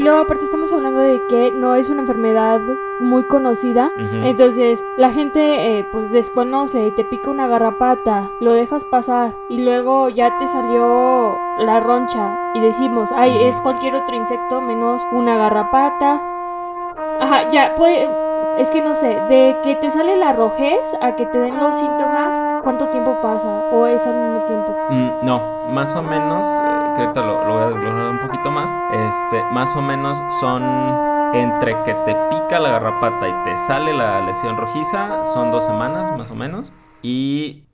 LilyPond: \new Staff \with { instrumentName = "trombone" } { \time 4/4 \tempo 4 = 53 g'1~ | g'1~ | g'4 f'2.~ | f'2. dis'4~ |
dis'2. d'4 | dis'2. d'4 | dis'8 g'8 f'2 d'4 | dis'4 f'2 dis'4 | }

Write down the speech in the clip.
luego aparte estamos hablando de que no es una enfermedad muy conocida, entonces la gente eh, pues desconoce y te pica una garrapata, lo dejas pasar y luego ya te salió la roncha y decimos, ay, es cualquier otro insecto menos una garrapata. Ajá, ya, pues, es que no sé, de que te sale la rojez a que te den los síntomas, ¿Cuánto tiempo pasa? ¿O es al mismo tiempo? Mm, no, más o menos, eh, que ahorita lo, voy a desglosar un poquito más, este, más o menos son entre que te pica la garrapata y te sale la lesión rojiza, son dos semanas más o menos. y